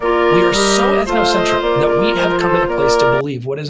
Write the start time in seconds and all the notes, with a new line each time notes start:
0.00 A#3 F4 A#4 D5
0.50 G3 G4 D#5
1.05 A3 F4 C5 F5
1.34 D#5
1.61 A#3 D5
1.88 A#4
2.13 F3 C5
2.39 A4
2.66 A#3 A#4 D5